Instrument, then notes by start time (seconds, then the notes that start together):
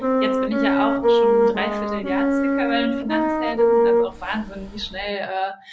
bassoon
0.00 C4
0.49 C#4
1.02 A#3
1.53 G#3
2.02 C#4
3.08 D#4
3.56 A#3